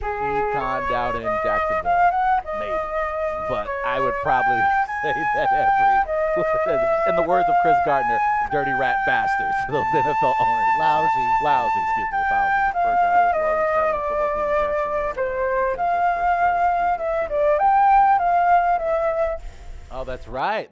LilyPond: \new Staff \with { instrumentName = "flute" } { \time 4/4 \tempo 4 = 99 gis'4 cis''4 dis''4 f''8 fis''8 | dis''2 cis''4 g''4 | gis''4 g''4 dis''4 e''4 | f''4 gis''4 g''2 |
a''1 | g''4 f''4 dis''4 d''4~ | d''4 c''4 f''2 | e''8 d''8 g''4 f''4 e''4 | }